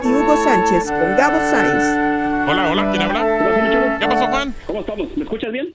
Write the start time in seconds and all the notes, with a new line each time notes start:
0.00 A3 E4 C#5 A5
0.83 D3 D4 A4 F#5
2.30 F#4
2.73 G3 B4 E5
2.95 F#5
3.08 A3 G5
3.15 A4 E5
3.58 C#4
3.99 D3 A3 F#5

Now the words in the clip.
y Hugo Sánchez, con Gabo Sainz. Hola, hola, ¿quién habla? ¿Qué pasó, mi chavo? ¿Qué pasó, Juan? ¿Cómo estamos? ¿Me escuchas bien?